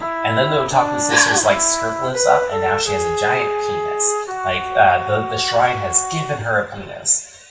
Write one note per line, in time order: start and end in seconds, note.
0.00 0.70 E4
0.70 1.42 D4
1.43 2.14 E4
2.14 2.49 B4
2.51 2.86 A4
2.86 4.27 G#4
4.27 6.41 F#4